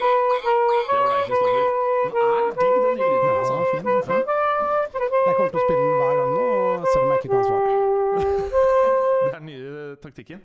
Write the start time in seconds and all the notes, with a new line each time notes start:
0.00 B4
0.43 A#4
0.85 C#5
1.28 B4
2.11 A#4
2.55 B4
2.97 C5
3.83 B4
4.07 C5
4.25 D5
4.93 B4 C5
5.09 C5
5.52 B4
6.81 C5
7.24 G4
8.50 C5